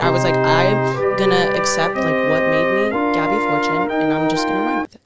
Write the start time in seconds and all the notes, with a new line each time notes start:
0.00 C3 D#4 G4 C5
0.94 G3 G4 B4
1.00 D5
1.94 C4 C5 D#5
2.91 D4 F4 A#4 F5
3.88 D#4 G5
4.35 F4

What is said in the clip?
I was like, I'm gonna accept like what made me Gabby Fortune, and I'm just gonna run with it.